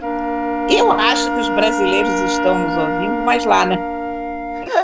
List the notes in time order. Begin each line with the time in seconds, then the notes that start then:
0.00 A#3 D4 A#4 F5